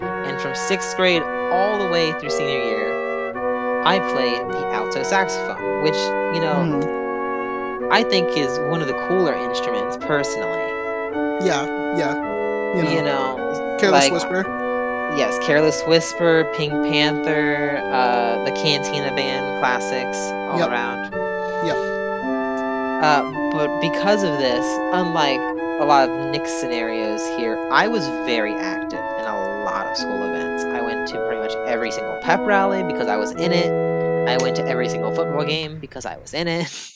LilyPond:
<<
  \new Staff \with { instrumentName = "trumpet" } { \time 4/4 \tempo 4 = 54 cis''4 d''4 e''4 d''4 | fis''4 b'4 cis''4 d''4~ | d''4 e''4 fis''4 e''4 | fis''4 d''4 e''4 fis''4 |
g''2. a''4~ | a''8. c'''16 a''2 gis''4~ | gis''2 a''4 gis''4 | fis''2 e''2 | }
  \new Staff \with { instrumentName = "horn" } { \time 4/4 ais'4 b'4 cis''4 b'4 | ais'4 b'4 fis'2 | b'4 a'2 b'4 | cis''4 b'4. a'4. |
b'2. d''4 | e''4 d''4 c''8 b'4.~ | b'2 cis''4 gis'4 | cis''4 b'8 a'8 gis'2 | }
  \new Staff \with { instrumentName = "trombone" } { \time 4/4 fis'2 g'4 fis'4~ | fis'8 e'8 d'4 cis'4 b4 | fis'4 e'4 d'2 | cis'4 fis'4 e'4 d'4~ |
d'2. a'4 | g'4 f'4 fis'4 e'4~ | e'1~ | e'4 dis'4 b2 | }
  \new Staff \with { instrumentName = "tuba" } { \time 4/4 fis4 b4 ais4 b4 | fis4 g4 ais4 b4~ | b4 cis'4 d'4 gis4 | ais4 b4 cis'4 d'4 |
g2. fis8 g8 | c'4 d'4 dis'4 e'4~ | e'4 dis'4 cis'4 b4 | a4 b4 e2 | }
>>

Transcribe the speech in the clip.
and from sixth grade all the way through senior year, I played the alto saxophone, which you know mhm. I think is one of the cooler instruments personally. Yeah. Yeah. You know. You know, Careless like, whisper. yes, Careless Whisper, Pink Panther, uh, the Cantina Band classics all Yep. around. Yep. Uh, but because of this, unlike a lot of Nick's scenarios here, I was very active in a lot of school events. I went to pretty much every single pep rally because I was in it. I went to every single football game because I was in it.